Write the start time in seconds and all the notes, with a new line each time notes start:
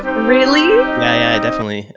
0.00 C4 D#4 G4 C5
0.84 D#5